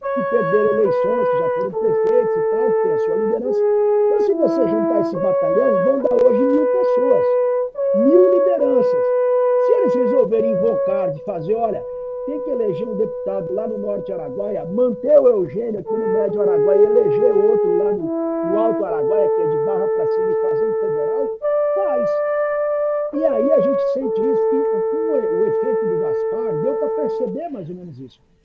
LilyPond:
\new Staff \with { instrumentName = "horn" } { \time 4/4 \tempo 4 = 70 cis''4 b'4 a'2 | gis'4 e'4 cis''4 b'4~ | b'4 cis''4 b'2 | cis''4 b'2.~ |
b'2~ b'8 a'8 gis'4~ | gis'4 e'4 a'2~ | a'4 d''2 cis''4 | a'1 | }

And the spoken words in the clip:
que perderam eleições, que já foram prefeitos e tal, que tem a sua liderança. Então, se você juntar esse batalhão, vão dar hoje mil pessoas, mil lideranças. Se eles resolverem invocar, de fazer, olha, tem que eleger um deputado lá no Norte Araguaia, manter o Eugênio aqui no Médio Araguaia, eleger outro lá no, no Alto Araguaia, que é de barra para cima, e fazer um federal, faz. E aí a gente sente isso, que com o efeito do Gaspar, deu para perceber mais ou menos isso.